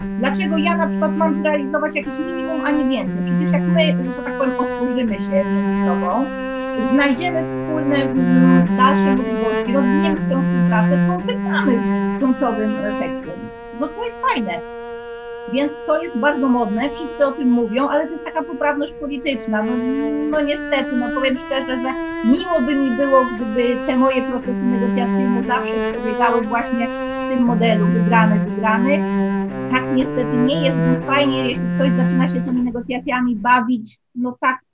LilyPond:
\new Staff \with { instrumentName = "cello" } { \time 4/4 \tempo 4 = 59 g2 c'4 f4 | b4 g4 c'4 c4 | f8 g8 a8 g8 f4 g4 | c'4 ais2.~ |
ais2. a4 | d'4 e'4 f'4 c'4 | g4 a8 b8 c'4 f4 | g4 c8 d8 e8 c8 f4 | }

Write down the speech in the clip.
Dlaczego ja na przykład mam zrealizować jakieś minimum, a nie więcej? Przecież jak my, że tak powiem, otworzymy się między sobą, znajdziemy wspólne dalsze możliwości, rozwiniemy swoją współpracę, to wygramy w końcowym efekcie. No to jest fajne. Więc to jest bardzo modne, wszyscy o tym mówią, ale to jest taka poprawność polityczna. No, no niestety, no powiem szczerze, że miło by mi było, gdyby te moje procesy negocjacyjne zawsze przebiegały właśnie w tym modelu wygrany, wygrany. Tak niestety nie jest, więc fajnie, jeśli ktoś zaczyna się tymi negocjacjami bawić, no tak